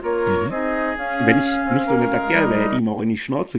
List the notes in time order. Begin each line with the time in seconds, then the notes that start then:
0.00 A#3 F4 A#4 C#5
0.48 C4 D#4 G#4 D#5
0.96 C#4 F5
1.65 C4
1.86 A#3 A#4
2.10 G#3
2.32 G3 D#4 D#5